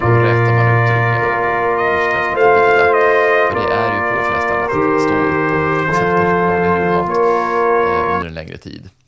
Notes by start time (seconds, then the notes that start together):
0.00 A#2 F4 A#4 D5
1.21 A#3
1.76 D#5
2.33 A3 C5 F5
2.93 D#5
3.52 A#3 A#4 D5
4.68 D#3 G4 C5
5.88 F3 F4 A4
7.05 A#3 A#4 C#5